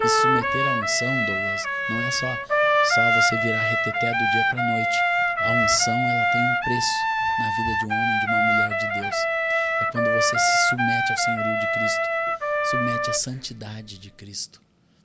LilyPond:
\new Staff \with { instrumentName = "trumpet" } { \time 4/4 \tempo 4 = 145 a'4 cis''4 e''2 | cis''2 d''4 f''4 | e''4. f''8 g''4 f''4~ | f''4 e''4 f''2 |
a''2. g''4 | f''4 e''8 f''16 g''16 e''2 | d''4 f''4 g''4 f''8 e''8~ | e''2 d''2 | }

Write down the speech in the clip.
E submeter à unção, Douglas, não é só, só você virar reteté do dia para a noite. A unção ela tem um preço na vida de um homem de uma mulher de Deus. É quando você se submete ao senhorio de Cristo, submete à santidade de Cristo